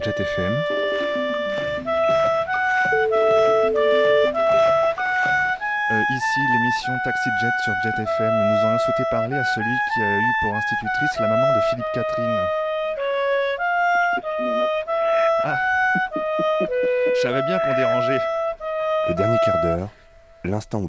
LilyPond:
\new Staff \with { instrumentName = "clarinet" } { \time 4/4 \tempo 4 = 97 d''2. e''4 | fis''4 e''4 d''4 e''4 | fis''4 gis''4 a''4 fis''4~ | fis''4 e''2 fis''8 gis''8 |
a''4 gis''8 fis''8 e''4 dis''4~ | dis''4 cis''4 f''4 dis''4 | e''4 fis''4 dis''4 b'4 | e''2 dis''4 e''4 | }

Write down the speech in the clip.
Jet FM. Euh, ici, l'émission Taxi Jet sur Jet FM. Nous aurions souhaité parler à celui qui a eu pour institutrice la maman de Philippe Catherine. au cinéma. Je savais bien qu'on dérangeait. Le dernier quart d'heure, l'instant où